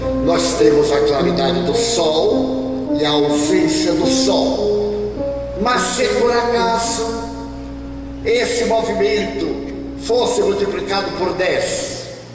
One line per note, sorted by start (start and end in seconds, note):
0.00 0.56 C4
0.56 1.14 A3
1.18 1.70 F3
1.70 2.27 A#3
2.30 2.86 C4
2.86 3.44 D4
3.44 4.01 D#4
4.01 4.55 C4
4.55 5.12 G#3
5.16 5.72 C#4
5.72 5.98 F#3
5.98 6.27 G#3
6.28 6.56 A#3
6.56 6.84 F#3
6.84 11.97 C#4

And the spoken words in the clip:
nós temos a claridade do Sol e a ausência do sol. Mas se por acaso esse movimento fosse multiplicado por 10,